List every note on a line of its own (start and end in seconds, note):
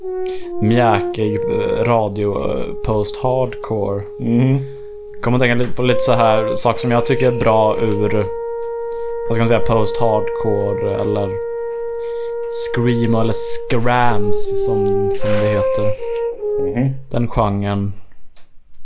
0.00 0.39 F#4
0.40 1.18 F4
1.18 1.95 A#4
1.95 5.84 G#4
5.84 6.62 C5
6.63 14.03 A#4
14.06 14.43 G#4
14.43 15.19 G4
15.19 15.97 C5
15.98 16.37 A#4
16.38 16.77 G#4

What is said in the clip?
mjäkig eh, radio eh, post-hardcore. Mm. Kommer att tänka lite på lite så här saker som jag tycker är bra ur vad ska man säga post-hardcore eller screamo eller scrams som, som det heter. Mhm. Den genren.